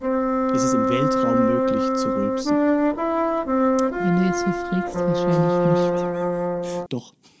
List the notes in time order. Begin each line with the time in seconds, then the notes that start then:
0.00 C4
2.44 D4
2.96 E4
3.46 C4
3.91 F4
4.93 F3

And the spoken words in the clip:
Ist es im Weltraum möglich zu rülpsen? Wenn du jetzt so fragst, wahrscheinlich nicht. Doch.